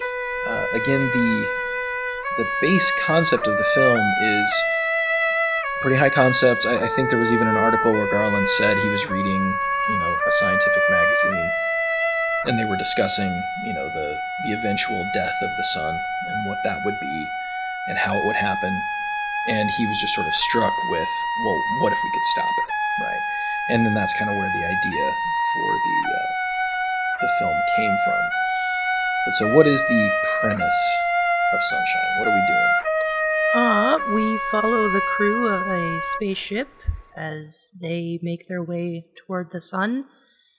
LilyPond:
\new Staff \with { instrumentName = "trumpet" } { \time 4/4 \tempo 4 = 53 b'2 cis''4 d''8 fis''8 | e''4 cis''4 a'4 b'4 | cis''4 d''4 e''4 fis''4~ | fis''1 |
gis''2 ais''2 | gis''2 ais''4 fis''4 | f''4 fis''4 dis''4 f''4 | fis''8 f''8 dis''4 cis''2 | }